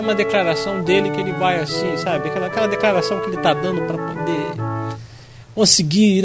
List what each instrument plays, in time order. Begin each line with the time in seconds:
0.00 tuba A3, trombone C#4, horn A4, trumpet E5
0.86 tuba D3, trombone D4, trumpet F#5
1.28 trombone C#4
1.65 tuba E3, trombone B3, horn G#4, trumpet E5
2.06 tuba F#3, trombone F#4, horn A4, trumpet D5
2.49 tuba G#3, trombone E4, horn B4
2.92 tuba A3, trumpet C#5
3.15 horn A4
3.33 tuba D3, trombone F#4, trumpet D5
3.55 trumpet C#5
3.72 tuba E3, trombone B3, trumpet B4
3.94 trombone C#4, trumpet A4
4.14 trombone D4, horn G#4, trumpet B4
4.55 tuba A2, trombone C#4, horn E4, trumpet A4